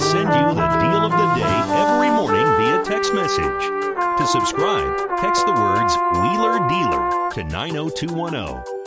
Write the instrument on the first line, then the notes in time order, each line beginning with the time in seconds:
trombone
0.00 G4
0.26 D4
0.58 E4
1.10 F4
1.42 E4
1.68 D4
2.27 A4
2.85 G4
3.96 F4
4.53 G4
5.09 F4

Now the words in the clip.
send you the deal of the day every morning via text message. To subscribe, text the words Wheeler Dealer to 90210.